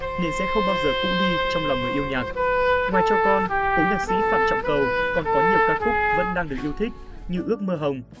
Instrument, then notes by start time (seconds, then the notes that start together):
oboe
0.00 C5
2.35 B4
2.92 A4
3.48 G4
4.07 A4
4.63 B4
5.24 A4
5.80 G#4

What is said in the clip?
nên sẽ không bao giờ cũ đi trong lòng người yêu nhạc. Ngoài Cho con, cố nhạc sĩ Phạm Trọng Cầu còn có nhiều ca khúc vẫn đang được yêu thích như Ước mơ hồng,